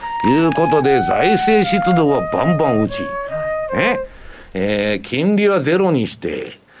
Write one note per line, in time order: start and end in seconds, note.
0.00 0.41 A#5
0.41 0.82 G#5
0.82 1.63 F#5
1.63 2.04 F5
2.05 2.87 D#5
2.88 3.29 C#5
3.29 3.68 D#5
3.68 4.09 C5